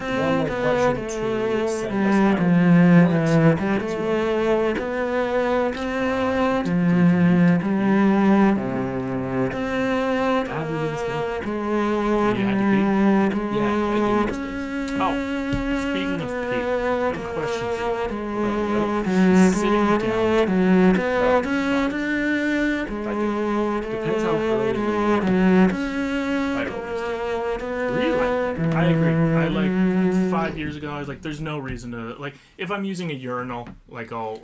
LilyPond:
\new Staff \with { instrumentName = "cello" } { \time 4/4 \tempo 4 = 63 c'8 b8 a4 g8 f8. e8 g16 | a4 b4 c'4 f4 | g4 c4 c'4 ais4 | gis4 g4 gis4 cis'4~ |
cis'4 b4 ais4 gis4 | fis8 gis8 a8 fis8 b8 cis'8 d'4 | gis4 a4 gis8 fis8 cis'4 | ais4 b4 e4 fis4 | }